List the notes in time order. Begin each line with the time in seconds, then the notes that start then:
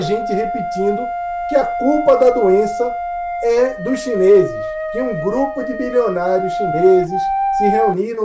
0.00 F5
3.54 D#5
6.17 F5
7.07 G5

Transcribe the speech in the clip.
gente repetindo que a culpa da doença é dos chineses que um grupo de bilionários chineses se reuniram